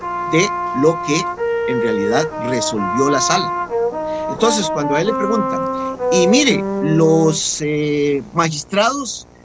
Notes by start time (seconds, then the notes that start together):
0.00 F4
1.37 A#4
2.30 D#4
2.77 F4
3.68 A#3
3.91 D#4
4.40 D4
4.60 D#4
4.80 D4
5.05 C4
5.97 B3
6.47 G3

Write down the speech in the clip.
de lo que en realidad resolvió la sala. Entonces, cuando a él le preguntan, y mire, los eh, magistrados